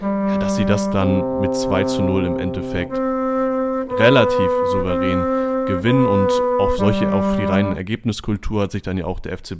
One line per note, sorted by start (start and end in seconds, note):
0.00 0.97 G3
0.97 2.89 C3
2.89 3.85 C4
3.88 4.85 B3
4.85 5.82 C4
5.85 6.77 B3
6.77 7.74 G3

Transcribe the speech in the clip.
ja, dass sie das dann mit 2 zu 0 im Endeffekt relativ souverän gewinnen und auf solche, auf die reinen Ergebniskultur hat sich dann ja auch der FC